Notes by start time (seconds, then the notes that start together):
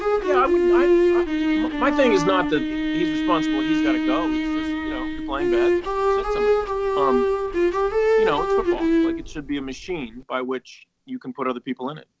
0.00 G#4
0.22 F#4
0.46 F4
1.26 D#4
1.72 D4
2.53 D#4
5.38 F4
5.84 G4
6.24 G#4
6.66 G4
7.53 F4
7.72 G4
7.91 A4
8.36 G4
8.64 F4
8.79 E4